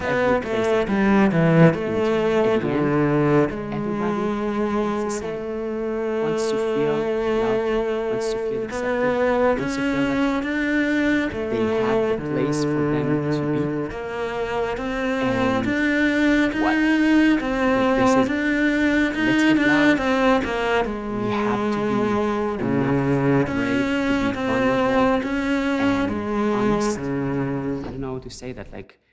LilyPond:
\new Staff \with { instrumentName = "cello" } { \time 4/4 \tempo 4 = 69 b8 a8 g8 e8 a4 d4 | gis2 a2~ | a2 b4 cis'4 | d'4 a4 d2 |
ais4 c'4 d'4 dis'4 | c'4 d'4 dis'8 d'8 c'8 ais8 | gis2 cis4 cis'4 | c'4 cis'4 gis4 cis4 | }